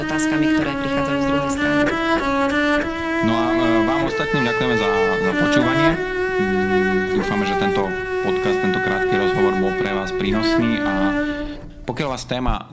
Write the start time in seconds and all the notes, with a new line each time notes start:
0.00 D#4
0.64 C#4
1.57 D4
1.89 E4
2.19 C#4
2.50 D4
2.82 E4
4.08 A4
5.31 D4
5.62 E4
5.93 F#4
7.22 G4
7.83 F#4
10.32 E4
10.61 D4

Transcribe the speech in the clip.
otázkami, ktoré prichádzajú z druhej strany. No a e, vám ostatným ďakujeme za, za počúvanie. Mm, dúfame, že tento podcast, tento krátky rozhovor bol pre vás prínosný a pokiaľ vás téma